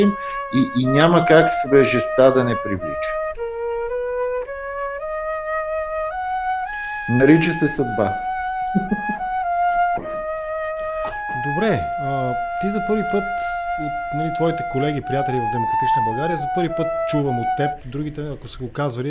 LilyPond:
\new Staff \with { instrumentName = "flute" } { \time 4/4 \tempo 4 = 108 cis''4. dis''8 f''4 dis''4 | cis''4 dis''4 ais'4 b'4 | cis''4 dis''2 fis''4 | gis''2 fis''2 |
gis''8 fis''8 f''4 dis''2 | gis''4 f''2.~ | f''2. fis''8 gis''8 | a''4 gis''8 fis''8 e''4 fis''4 | }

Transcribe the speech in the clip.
им и, и няма как свежеста да не привлича. Нарича се съдба. Добре, а, ти за първи път от нали, твоите колеги, приятели в Демократична България, за първи път чувам от теб, другите, ако са го казвали,